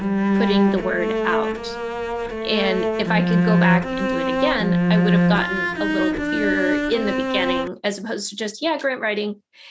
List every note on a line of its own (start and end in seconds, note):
0.00 0.77 G3
0.80 1.55 A3
1.55 2.29 A#3
2.29 3.06 A3
3.06 3.83 F3
3.83 4.59 C4
4.59 5.36 F3
5.38 5.76 F4
5.76 6.14 D#4
6.17 6.93 D4
6.93 7.67 C4